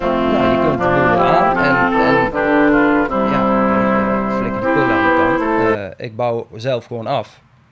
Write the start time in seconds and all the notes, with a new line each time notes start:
0.00 F2 A3 C4 F4
0.77 F3 A#3 D4
1.15 E4 G4
1.52 C4 F4 A4
1.91 E3 A4
2.30 D3 D4 G4 B4
2.71 F4
3.06 C3 G3 E4 C5
4.59 C4 E4 G4
5.02 B3
5.38 A3 A4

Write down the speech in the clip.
Nou, je kunt de boel weer aan en, en ja, oké, eh, flikker die pillen aan de kant. Eh, ik bouw zelf gewoon af.